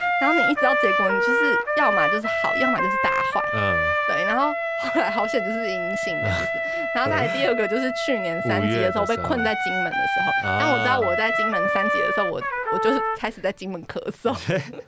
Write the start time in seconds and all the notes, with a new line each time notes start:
0.00 F5
0.56 D5
1.08 A#4
1.66 D5
2.23 E5
2.77 C5
3.31 D5
4.39 E5
9.36 F#5
9.91 G5
10.43 F#5
11.01 E5
11.51 D5
12.40 C#5
12.51 B4
12.66 A4